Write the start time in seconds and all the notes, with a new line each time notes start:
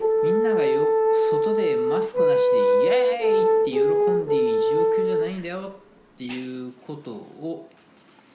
0.00 A4
2.13 B4
3.19 A4
3.72 G#4
4.27 A4